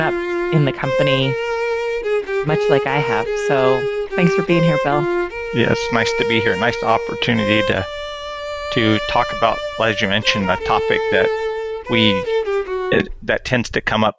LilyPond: \new Staff \with { instrumentName = "violin" } { \time 4/4 \tempo 4 = 147 f'2 c''4 ais'4~ | ais'4 gis'8 g'8 gis'4 ais'4 | gis'2 g'4 c''4 | f'4 ais'2.~ |
ais'2 c''4 d''4~ | d''1~ | d''4 c''8 ais'8 a'2~ | a'4 b'4 a'8 g'8 fis'4 | }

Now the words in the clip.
up in the company, much like I have. So thanks for being here, Bill yeah, it's nice to be here. Nice opportunity to to talk about, as you mentioned, a topic that we it, that tends to come up